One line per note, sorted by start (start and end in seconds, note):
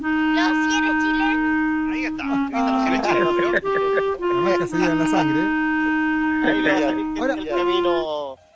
0.00 2.21 D#4
2.21 2.49 C#4
2.51 3.03 C4
3.03 3.59 F4
3.61 4.17 G4
4.18 4.68 F4
4.68 7.46 D#4
7.49 8.05 F4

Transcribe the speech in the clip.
los chilenos. Ahí está. Ah. Grita los cielos chilenos. La marca se lleva en la sangre. Ahí le va a salir Ahora- al camino